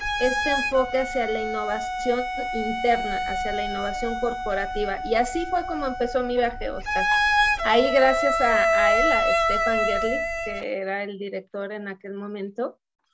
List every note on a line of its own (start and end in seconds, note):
0.00 0.74 G#5
0.74 6.81 F#5
6.85 7.58 G#5
7.58 10.62 E5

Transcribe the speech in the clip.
este enfoque hacia la innovación interna, hacia la innovación corporativa. Y así fue como empezó mi viaje, Oscar. Ahí, gracias a, él, a Stefan Gerlich, que era el director en aquel momento,